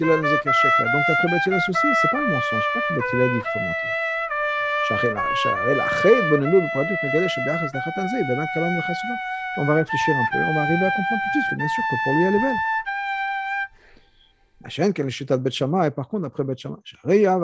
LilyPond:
\new Staff \with { instrumentName = "trumpet" } { \time 4/4 \tempo 4 = 140 c''8 d''8 e''4 f''4 g''8 f''8 | e''4 d''2 b'4 | e''2 d''2 | cis''4 d''2 e''4~ |
e''2 fis''2~ | fis''2. a''4 | g''2. a''4~ | a''2 g''2 | }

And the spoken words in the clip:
d'après Batilel aussi, ce n'est pas un mensonge, pas que Batilel dit qu'il faut mentir. On va réfléchir un peu, on va arriver à comprendre tout de suite que bien sûr que pour lui elle est belle. Et par contre, après